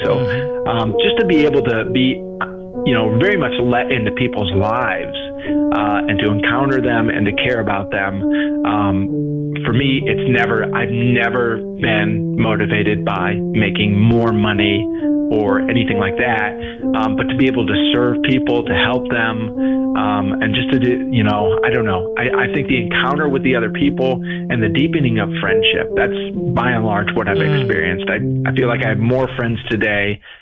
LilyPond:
\new Staff \with { instrumentName = "tuba" } { \time 4/4 \tempo 4 = 66 b4 ais4 fis4 b4~ | b4 cis'4 d'2 | cis'4 d'4 d4 g4~ | g4 e4. f4 f'8 |
e'8 d'8 c'8 ais4 c'4 d'8~ | d'8 b4 c'2 a8~ | a8 g8 f2 e4 | a8 g8 f4 g4 c4 | }